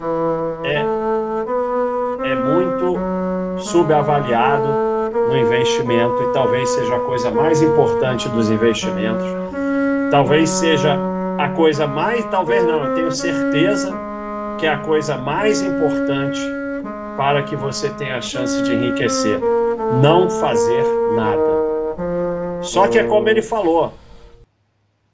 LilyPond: \new Staff \with { instrumentName = "bassoon" } { \time 4/4 \tempo 4 = 82 e4 a4 b4 c'4 | fis4 gis4 a4 ais4 | b2 ais4 gis4 | fis4 cis'4 fis2 |
gis4 ais8 c'8 cis'4 gis4~ | gis4 cis'2 gis4~ | gis4 cis'4 c'8 ais8 a4 | ais4 dis4 f4 ais,4 | }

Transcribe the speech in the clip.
é, é muito subavaliado no investimento e talvez seja a coisa mais importante dos investimentos. Talvez seja a coisa mais, talvez não, eu tenho certeza que é a coisa mais importante para que você tenha a chance de enriquecer. Não fazer nada. Só que é como ele falou: